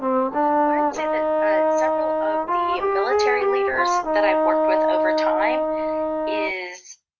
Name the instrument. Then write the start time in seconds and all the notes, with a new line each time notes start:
trombone
0.00 C4
0.33 D4
0.96 D#4
2.47 F4
2.80 G4
3.09 G#4
3.40 G4
3.76 F4
4.04 D#4